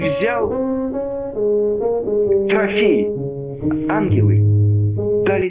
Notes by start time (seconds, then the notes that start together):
0.00 C#4
0.49 C4
0.92 C#4
1.34 G#3
1.80 A#3
2.05 G#3
2.26 G3
2.70 G#3
3.15 C#3
3.61 D#3
4.07 G#2
4.96 G#3